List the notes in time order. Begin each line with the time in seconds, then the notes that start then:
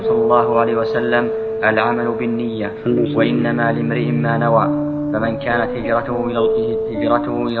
0.00 A3
2.88 D3
4.59 D4
5.20 C#4
5.50 B3
5.80 C#4
6.09 B3
6.35 A3
6.94 D4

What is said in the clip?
صلى الله عليه وسلم العمل بالنية وإنما لامرئ ما نوى فمن كانت هجرته إلى هجرته إلى